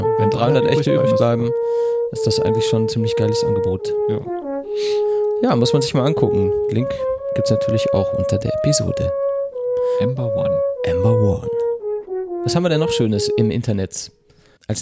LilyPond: \new Staff \with { instrumentName = "horn" } { \time 4/4 \tempo 4 = 142 a'4 ais'4 c''4 ais'4~ | ais'4 a'2 ais'4~ | ais'4 gis'4 f'8 cis'8 gis'4~ | gis'4 ais'4 gis'2 |
cis''8 c''8 cis''2. | dis''4 cis''4. b'4. | cis''4. b'4. ais'4 | gis'8 fis'8 f'4 ais'4 gis'4 | }